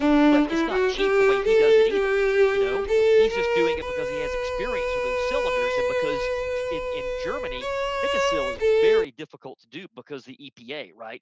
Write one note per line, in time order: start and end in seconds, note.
0.00 0.48 D4
0.49 0.70 E4
0.70 0.94 F#4
0.97 1.45 G4
1.45 1.90 A4
1.90 2.85 G4
2.87 3.30 A4
3.30 3.78 A#4
3.81 7.60 B4
7.60 8.56 C#5
8.60 9.05 A4